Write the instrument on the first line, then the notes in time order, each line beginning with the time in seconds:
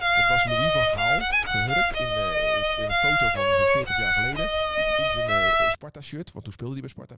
violin
0.00 F5
0.47 D#5
0.97 F5
1.20 F#5
1.31 G#5
1.46 F#5
1.68 F5
1.93 D#5
2.89 F5
3.36 C#5
3.86 F#5
4.35 D#5
5.27 E5